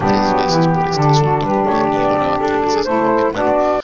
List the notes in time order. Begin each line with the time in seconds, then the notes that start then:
0.00 G3 B3 D4 G4
0.25 F#3
0.48 E3 E4
0.72 G4
0.94 D3 D4 A4
1.20 F#4
1.42 G3 G4 B4
1.64 A3 C#5
1.91 B3 D5
2.15 C4
2.39 D4 A4
2.64 F#4
2.72 G#4
2.84 A3 E4 A4 C5
3.31 B3 D4 F#4 D5